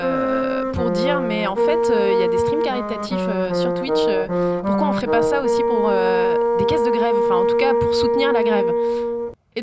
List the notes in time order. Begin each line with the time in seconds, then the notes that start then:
0.00 C4
0.74 F3
1.54 A#3
2.69 G#3
3.09 F#3
3.47 F3
3.85 D#3
4.28 F3
4.62 G3
5.04 D#3
5.41 A#3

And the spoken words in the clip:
pour dire mais en fait il y a des streams caritatifs sur Twitch pourquoi on ferait pas ça aussi pour des caisses de grève enfin en tout cas pour soutenir la grève. Et